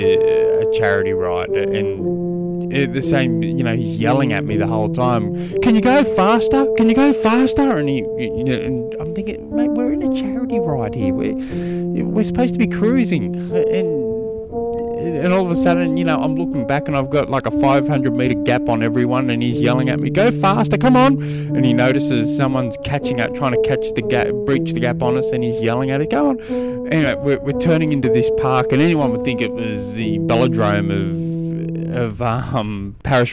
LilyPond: \new Staff \with { instrumentName = "tuba" } { \time 4/4 \tempo 4 = 60 a4. g8 f4 e4 | d8 e8 f8 g8 a2~ | a4. d'8 c'8 ais8 c'8 f8~ | f4. a4 ais4 c'8~ |
c'8 cis'4 d'2 d8~ | d4. d'4 cis'8 b8 a8 | gis8 e8 a4. b8 cis'8 b8 | a4 b4 e2 | }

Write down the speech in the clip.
a, a charity ride, and the same, you know, he's yelling at me the whole time, Can you go faster? Can you go faster? And, you I'm thinking, mate, we're in a charity ride here. We're, we're supposed to be cruising. And and all of a sudden, you know, I'm looking back and I've got like a 500 meter gap on everyone, and he's yelling at me, "Go faster, come on!" And he notices someone's catching up, trying to catch the gap, breach the gap on us, and he's yelling at it, "Go on!" Anyway, we're, we're turning into this park, and anyone would think it was the velodrome of of um, Paris